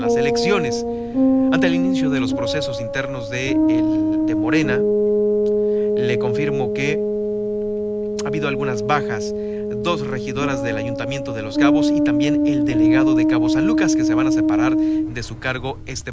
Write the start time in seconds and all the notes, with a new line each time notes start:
0.00 A#3
1.13 C4
2.30 C#4
3.46 D#4
4.62 G#3
10.40 C#4
11.53 D4
12.70 D#4